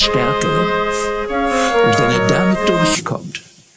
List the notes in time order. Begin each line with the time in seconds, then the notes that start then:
0.00 G#3 G#4 C5 D#5
1.28 C#4 C#5 F5
1.49 C4
1.70 A#3 A#4
1.91 G#3
2.11 F#3 D#5
2.54 G#3 G#4 C5
2.77 D#4